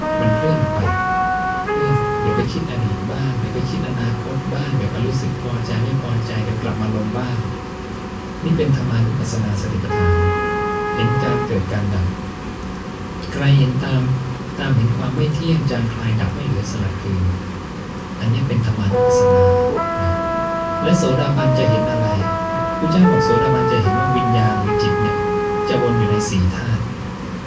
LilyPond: \new Staff \with { instrumentName = "trombone" } { \time 4/4 \tempo 4 = 73 dis'4 fis'4 gis'4 fis'4~ | fis'1~ | fis'1 | gis'2 fis'2~ |
fis'1~ | fis'2. b4 | e'2 dis'4 e'4 | a'4 fis'4 gis'2 | }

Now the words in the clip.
มันเคลื่อนออกไปเคลื่อนเดี๋ยวไปคิดอดีตบ้างเดี๋ยวไปคิดอนาคตบ้างเดี๋ยวไปรู้สึกพอใจไม่พอใจเดี๋ยวกลับมาลมบ้างนี่เป็นธรรมานุปัสสนาสติปัฏฐานเห็นการเกิดการดับใครเห็นตามตามเห็นความไม่เที่ยงจางคลายดับไม่เหลือสลัดคืนอันนี้เป็นธรรมานุปัสสนาและโสดาบันจะเห็นอะไรพระเจ้าบอกโสดาบันจะเห็นว่าวิญญาณหรือจิตเนี่ยจะวนอยู่ในสี่ธาตุ